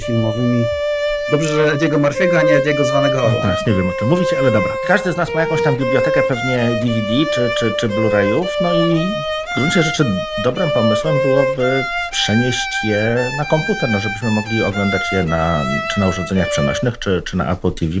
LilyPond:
\new Staff \with { instrumentName = "violin" } { \time 4/4 \tempo 4 = 114 d''1 | c''4 d''4 dis''4 c''4~ | c''2 ais'4 c''4 | f''8 dis''8 d''2 c''4 |
d''4 dis''4 f''4 dis''4 | d''4 c''4 f''4 g''4~ | g''4 a''8 g''4. a''8 g''8 | f''4 e''2 d''4 | }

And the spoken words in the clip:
filmowymi, Dobrze, że Ediego Marfiego, a nie Ediego zwanego Orła. No teraz nie wiem o czym mówicie, ale dobra. Każdy z nas ma jakąś tam bibliotekę pewnie DVD czy, czy, czy Blu-rayów, no i w gruncie rzeczy dobrym pomysłem byłoby przenieść je na komputer, no żebyśmy mogli oglądać je na, czy na urządzeniach przenośnych, czy, czy na Apple TV